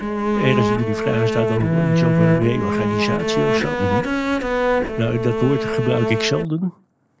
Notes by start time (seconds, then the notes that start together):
0.00 G#3
0.79 A3
1.61 E3
2.41 G#3
3.20 A3
3.63 B3
4.04 C#4
4.41 B3
4.87 A3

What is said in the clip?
ergens in jullie vragen staat over iets over reorganisatie of zo. Mm -hmm. Nou, dat woord gebruik ik zelden.